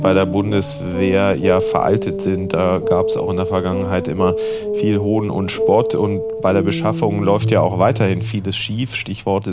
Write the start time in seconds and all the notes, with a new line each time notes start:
0.00 D4
0.49 C#4
0.91 B3
1.41 A3
1.83 G3
2.80 A3
3.70 B3
4.16 A3
4.59 G#3
5.55 A3
6.48 E3
7.39 A2